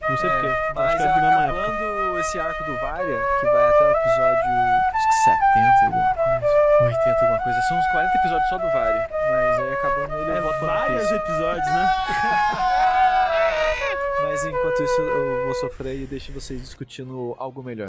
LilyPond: \new Staff \with { instrumentName = "flute" } { \time 4/4 \tempo 4 = 122 dis''4. e''8 fis''4 dis''4~ | dis''2 cis''4 d''4 | e''4 fis''4 a''4 g''4 | fis''8 e''8 d''4 e''4 fis''4~ |
fis''4. e''4 dis''4 cis''8~ | cis''8 dis''2. fis''8~ | fis''8 gis''4 fis''4. e''8 dis''8 | cis''4. b'2~ b'8 | }